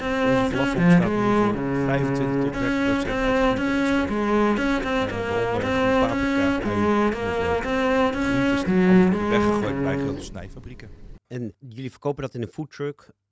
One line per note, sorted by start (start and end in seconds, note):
0.00 0.51 C4
0.53 0.77 C#4
0.77 1.02 F3
1.03 1.54 G#3
1.54 2.53 C#3
2.53 3.04 C#4
3.08 3.56 C4
3.56 4.07 C#4
4.08 4.57 G#3
4.57 4.82 C#4
4.83 5.08 C4
5.10 5.61 A#3
5.62 6.09 C4
6.09 6.60 C#4
6.63 7.12 G#3
7.12 7.63 A#3
7.63 8.13 C4
8.13 8.64 C#4
8.66 9.12 F#3
9.12 9.63 G#3
9.65 10.16 C#3